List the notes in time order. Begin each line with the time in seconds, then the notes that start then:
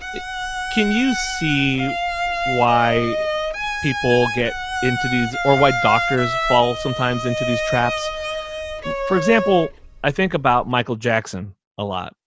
0.00 F#5
1.78 F5
2.66 D#5
3.53 G#5
4.45 F#5
5.32 F5
6.17 E5
6.61 D#5
8.82 C#5